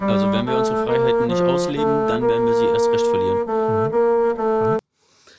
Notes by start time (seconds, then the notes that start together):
0.00 G3
0.45 A3
0.87 A#3
1.27 F3
1.76 A3
2.20 A#3
3.46 A3
3.91 A#3
4.36 A3